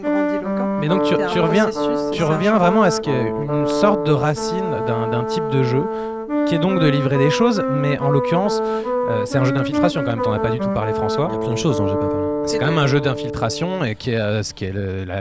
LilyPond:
\new Staff \with { instrumentName = "bassoon" } { \time 4/4 \tempo 4 = 139 d'4 g4 d4 a4 | d4 gis4 a4 a,4 | d2 a2~ | a2~ a8 d'4 c'8~ |
c'8 b4 c'4 b4 a8~ | a8 b4 cis'4 d'8 cis'8 b8 | a8 g8 a4 a,4 d4~ | d1 | }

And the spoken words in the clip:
grandiloquents. Mais donc tu, reviens, tu reviens vraiment à ce qu'il y a une sorte de racine d'un d'un type de jeu qui est donc de livrer des choses, mais en l'occurrence, euh, c'est un jeu d'infiltration quand même. T'en as pas du tout parlé, François. Il y a plein de choses dont j'ai pas parlé. C'est quand même un jeu d'infiltration et qui est euh, ce qui est le- la